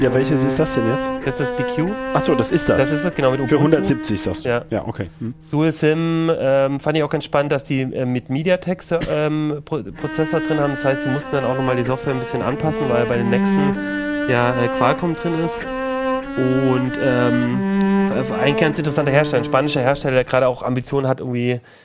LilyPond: \new Staff \with { instrumentName = "cello" } { \time 4/4 \tempo 4 = 96 c4 c'4 b4 c'4 | d'4 dis'2 dis4~ | dis1~ | dis1 |
dis'4 d'4 c'4 ais4 | a4 g4 d'4 c'4 | ais4 c'4 cis'4 d'4 | g4 a4 d2 | }